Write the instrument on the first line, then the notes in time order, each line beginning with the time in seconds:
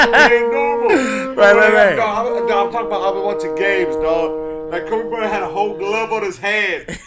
bassoon
0.00 A#3
0.93 C4
1.35 A#3
1.81 G#3
2.26 A#3
2.69 D#3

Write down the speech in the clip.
bro. he ain't normal. Right, But, uh, right, like, right. dog, I'm, I'm talking about I've been watching games, dog. Like Kobe Bryant had a whole glove on his hand